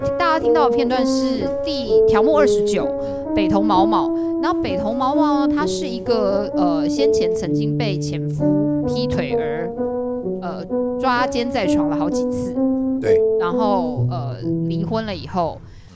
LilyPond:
\new Staff \with { instrumentName = "tuba" } { \time 4/4 \tempo 4 = 129 cis'4 ais4 c'4 cis'4 | a4 gis4 cis'4 dis'4 | e'2 cis'4 d'4 | fis4 b8 cis'8 d'4 a4 |
d2 d'4 b4 | ais4 b4 fis4 b4 | cis'4 d'4 b4 c'4 | a4 b4 b,4 e4 | }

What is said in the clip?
大家听到的片段是第条目二十九，北投毛毛。然后北投毛毛呢，他是一个呃先前曾经被前夫劈腿而呃抓奸在床了好几次，对然后呃离婚了以后，